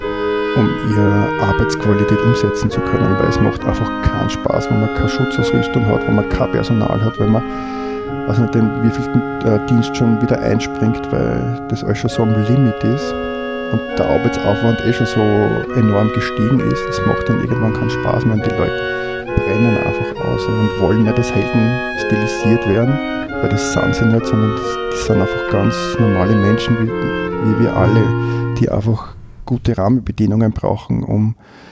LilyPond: <<
  \new Staff \with { instrumentName = "oboe" } { \time 4/4 \tempo 4 = 67 b'4 ais'4 b'4 cis''4 | dis''4 f''2 dis''4~ | dis''4 f''2.~ | f''2.~ f''8 fis''8~ |
fis''4. dis''4 cis''4 b'8~ | b'8 fis''4 gis''4 ais''4 gis''8~ | gis''4. fis''8 f''4 dis''4 | f''8 dis''8 cis''4 c''8 ais'4. | }
  \new Staff \with { instrumentName = "clarinet" } { \time 4/4 gis'4. g'8 gis'4 fis'8 f'8 | dis'4 gis'4 ais'2 | gis'1~ | gis'4. cis''2~ cis''8~ |
cis''4. b'4 ais'4 fis'8~ | fis'8 cis''4 b'4 ais'4 dis''8~ | dis''8 c''8 cis''8 dis''8 gis'8 ais'8 a'8 ais'8 | c''4. ais'8 a'4 f'4 | }
  \new Staff \with { instrumentName = "clarinet" } { \time 4/4 dis'2. cis'4 | gis4 cis'2. | c'4 cis'2.~ | cis'4. gis'2 cis'8~ |
cis'8 fis'2. dis'8~ | dis'8 fis'4 f'4 fis'4.~ | fis'8 f'4 dis'8 cis'4 fis'4 | f'2 dis'8 cis'4. | }
  \new Staff \with { instrumentName = "tuba" } { \time 4/4 gis4 dis4 gis4 ais4 | c'4 cis'8 c'8 ais8 gis8 fis4 | gis4 cis2.~ | cis4. cis'4 b4 ais8~ |
ais4. b4 fis4 b,8~ | b,8 ais4 gis4 fis4 b8~ | b8 gis8 ais8 c'8 cis'4 c'8 ais8 | a8 f8 ais4 f4 ais,4 | }
>>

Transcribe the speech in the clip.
um ihre Arbeitsqualität umsetzen zu können, weil es macht einfach keinen Spaß, wenn man keine Schutzausrüstung hat, wenn man kein Personal hat, wenn man, weiß nicht, den wievielten äh, Dienst schon wieder einspringt, weil das alles schon so am Limit ist und der Arbeitsaufwand eh schon so enorm gestiegen ist. Es macht dann irgendwann keinen Spaß mehr und die Leute brennen einfach aus und wollen nicht als Helden stilisiert werden, weil das sind sie nicht, sondern die, die sind einfach ganz normale Menschen wie, wie wir alle, die einfach gute Rahmenbedingungen brauchen, um